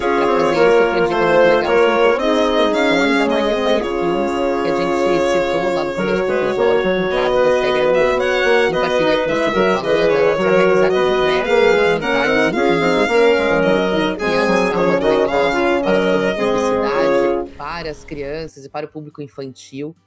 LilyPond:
<<
  \new Staff \with { instrumentName = "violin" } { \time 4/4 \tempo 4 = 110 cis''2 c''4 cis''4 | dis''4 f''4 dis''4 cis''4~ | cis''1~ | cis''4 dis''4. e''8 fis''4 |
dis''4 e''4 dis''8 cis''4. | dis''4 f''4 fis''4 f''4~ | f''4 dis''4 gis''4 cis''8 dis''8 | f''4 dis''2 cis''4 | }
  \new Staff \with { instrumentName = "clarinet" } { \time 4/4 gis'4 ais'4 c''4 ais'4 | gis'1~ | gis'2. ais'8 b'8 | cis''4. b'4. cis''4 |
b'4. ais'8 b'4 ais'4 | b'2 ais'4 gis'4 | ais'2 gis'4. fis'8 | gis'8 f'8 ais'4 gis'2 | }
  \new Staff \with { instrumentName = "horn" } { \time 4/4 f'1 | dis'4. cis'4 c'8 f'4~ | f'2. fis'4~ | fis'1~ |
fis'4 e'8 fis'8 gis'4 fis'4~ | fis'4 gis'4 cis'8 dis'8 f'8 dis'8 | cis'4. dis'8 c'4 cis'4~ | cis'2 c'4 f'4 | }
  \new Staff \with { instrumentName = "bassoon" } { \time 4/4 cis'8 c'8 ais4 a4 ais4 | c'4 cis'4 gis4 cis4~ | cis2. fis8 gis8 | ais8 fis8 b2~ b8 ais8 |
b8 dis'8 gis8 fis8 e4 fis4 | b4 ais8 gis8 ais8 c'8 cis'8 c'8 | ais8 gis8 fis4 gis8 fis8 f8 dis8 | cis4 fis4 gis4 cis4 | }
>>